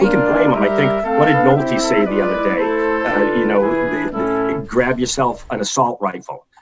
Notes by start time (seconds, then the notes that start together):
0.00 A#3 D4 F4 D5
0.53 G3 G4 A#4 E5
1.03 A3 C4 A4 F5
1.31 B3 D4
1.55 C4 E4 G4 E5
1.82 A4
2.04 G#3 F4 B4 D5
2.33 E4
2.57 A3 A4 C5
3.06 D3 F4 B4
3.58 E3 E4 G#4
3.85 D4
4.10 A2 C#4 E4 A4